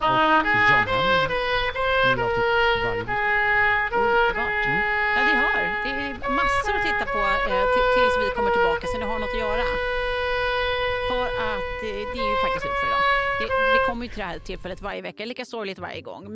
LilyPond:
\new Staff \with { instrumentName = "oboe" } { \time 4/4 \tempo 4 = 138 dis'4 gis'4 c''4 b'4 | c''4 ais'2 gis'4~ | gis'4 ais'4 gis'2~ | gis'2~ gis'16 cis''4 gis'8.~ |
gis'16 cis''4 b'2 ais'8.~ | ais'16 b'2.~ b'8.~ | b'1 | c''4 cis''2 c''4 | }